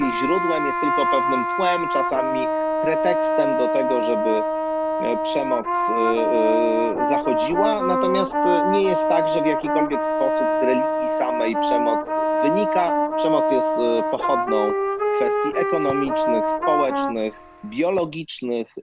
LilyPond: \new Staff \with { instrumentName = "trombone" } { \time 4/4 \tempo 4 = 112 f'1 | dis'1~ | dis'2~ dis'8 f'4 dis'8~ | dis'4 d'8 dis'8 d'8 c'4 d'8~ |
d'8 dis'4. d'8 dis'4.~ | dis'4. d'4 dis'4. | d'8 dis'2 f'8 g'4 | gis'4 g'4 dis'4 f'8 cis'8 | }